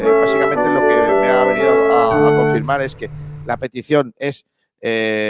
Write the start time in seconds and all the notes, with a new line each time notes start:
0.00 A3 C#4 A4 E5
0.26 G4
0.53 B3 D4 F#4 D5
0.79 A3
1.06 G3 B4 E5
1.56 A3 C#4 A4
2.08 D3 A3 F#5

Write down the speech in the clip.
básicamente lo que me ha venido a, confirmar es que la petición es